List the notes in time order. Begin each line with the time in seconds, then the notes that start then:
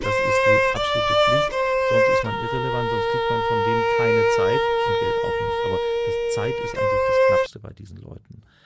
0.02 C5
0.75 D5
1.51 C5
2.24 A#4
6.75 C5